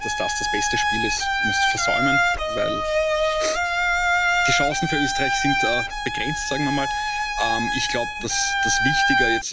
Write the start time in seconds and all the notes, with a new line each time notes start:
0.00 G#5
1.19 G5
1.77 F5
2.38 D#5
3.54 F5
4.70 G5
5.90 G#5
8.28 G5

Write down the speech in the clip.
dass das das beste Spiel ist, um es zu versäumen, weil die Chancen für Österreich sind äh, begrenzt, sagen wir mal. Ähm, ich glaube, dass das wichtiger jetzt